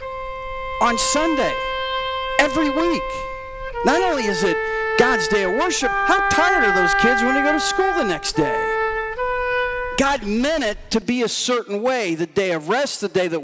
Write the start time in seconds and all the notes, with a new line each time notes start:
0.00 C5
3.73 A#4
4.16 A4
5.80 G4
8.34 A4
9.17 B4